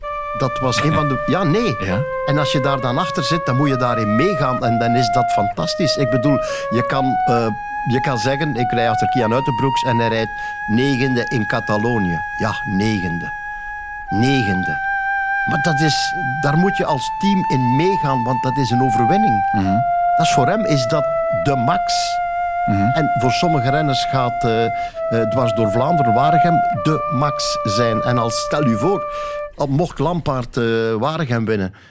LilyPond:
\new Staff \with { instrumentName = "flute" } { \time 4/4 \tempo 4 = 65 d''2 c''4 cis''4 | dis''4 f''4 dis''4 cis''8 fis''8 | gis''4~ gis''16 fis''8. ais''4 gis''4~ | gis''2.~ gis''16 g''8.~ |
g''2~ g''16 a''4.~ a''16~ | a''16 g''4 f''4 e''4 f''8.~ | f''2. e''4 | f''4 d''2. | }